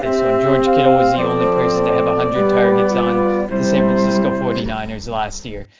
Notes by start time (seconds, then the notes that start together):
0.00 C4 G4 E5
0.64 F5
1.17 F3 A4 D5
2.33 G3 B3 G4
2.89 F4
3.49 C3 G3 E4 C5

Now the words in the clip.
this one. George Kittle was the only person to have 100 targets on the San Francisco 49ers last year.